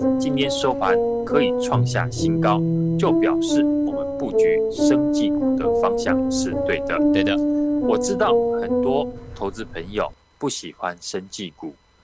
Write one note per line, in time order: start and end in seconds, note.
0.00 0.42 C4
0.42 0.85 C#4
0.85 1.28 A#3
1.29 1.72 B3
1.72 2.16 B2
2.18 3.05 E3
3.05 3.48 E4
3.48 3.89 D4
3.89 4.32 C#4
4.32 4.75 A3
4.78 5.39 D4
5.39 5.61 C4
5.62 6.06 A#3
6.06 6.50 C4
6.51 6.95 C#4
6.95 7.81 D4
7.81 8.25 B3
8.26 8.68 A#3
8.68 9.11 B3